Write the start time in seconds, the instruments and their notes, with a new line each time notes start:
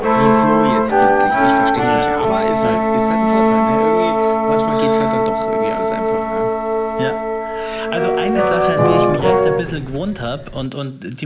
0.00 double bass A3, trombone E4, saxophone A4, flute C5
0.86 double bass B3, trombone D4, saxophone G4, flute G5
1.29 double bass C#4, trombone E4
1.36 saxophone A4
1.76 double bass D4, trombone D4, flute F#5
2.19 double bass A3, trombone C#4, flute E5
7.91 double bass A#3, saxophone F#4
8.33 trombone F#3, double bass B3, flute D5
8.75 double bass B2, trombone G#3, saxophone F4
9.19 double bass F#3, trombone A#3, saxophone F#4, flute C#5